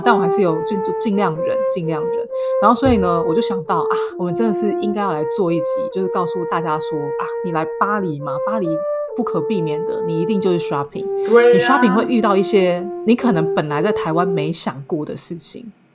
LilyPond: \new Staff \with { instrumentName = "horn" } { \time 4/4 \tempo 4 = 132 g'4 a'4. ais'8 c''4 | ais'4 c''4 ais'2 | a'4 f'2 ais'4 | c''4 ais'2.~ |
ais'2 c''4 d''4 | a'1 | g'4 f'2.~ | f'4 g'4 a'4 g'4 | }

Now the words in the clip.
但我还是有就尽量忍，尽量忍。然后所以呢，我就想到啊，我们真的是应该要来做一集，就是告诉大家说啊，你来巴黎嘛，巴黎 不可避免的，你一定就是 shopping。对、啊，你 shopping 会遇到一些你可能本来在台湾没想过的事情，